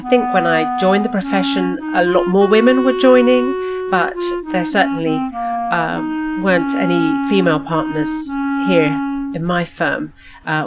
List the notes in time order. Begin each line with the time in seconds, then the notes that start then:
0.00 B3
1.20 C#4
1.77 D#4
2.04 F4
2.37 F#4
4.13 F4
4.42 D#4
4.71 C#4
5.01 C4
5.30 A#3
5.91 D#4
6.47 C#4
7.67 D#4
8.24 C#4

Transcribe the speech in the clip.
think when I joined the profession, a lot more women were joining, but there certainly um, weren't any female partners here in my firm uh,